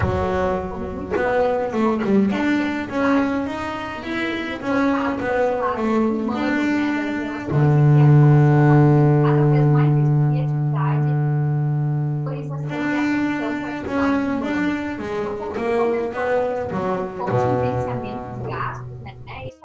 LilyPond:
\new Staff \with { instrumentName = "double bass" } { \time 4/4 \tempo 4 = 104 fis2 b4 a8 g8 | d'4 cis'4 dis'4 e'4 | cis'4 b4 a4 d'4~ | d'4 d2.~ |
d1~ | d2 d'2 | cis'4 d'4 gis4 ais4 | b4 fis4 b,2 | }